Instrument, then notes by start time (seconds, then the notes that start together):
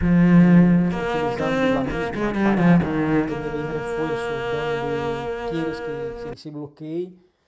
cello
0.01 F3
0.91 A#3
1.38 C4
1.90 A#3
2.14 G#3
2.34 G3
2.57 F3
2.83 D#3
3.28 A#3